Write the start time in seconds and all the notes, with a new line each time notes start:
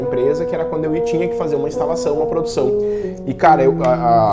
0.00 B3
0.86 A#3
1.73 B3
2.13 A#3
2.58 G#3
3.00 F#3
3.41 E3